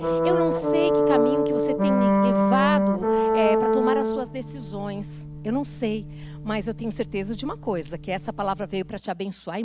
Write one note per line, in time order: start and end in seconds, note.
0.00 0.60 E3
0.60 1.77 D3
1.77 2.97 G3
3.00 4.20 A3
4.20 9.00 D3